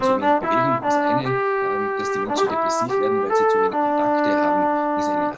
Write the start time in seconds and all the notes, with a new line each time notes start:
0.00 C4
0.21 D4
0.43 E4
0.82 D4
1.24 G4
2.28 D4
2.37 G4
2.49 E4
2.89 G4
3.29 A4
3.71 D4